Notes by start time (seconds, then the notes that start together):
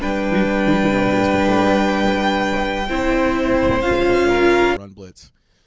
0.00 G3 D4 B4 G5
2.88 C4 E4 C5
3.81 C#4 F4 F5
4.27 A#4